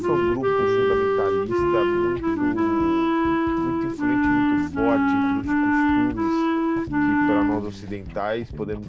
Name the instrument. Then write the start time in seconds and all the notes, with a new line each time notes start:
clarinet
0.00 F4
0.40 G4
1.47 F4
2.19 E4
2.36 D4
2.54 E4
3.96 D4
4.71 C#4
5.43 D4
6.13 E4
6.88 D4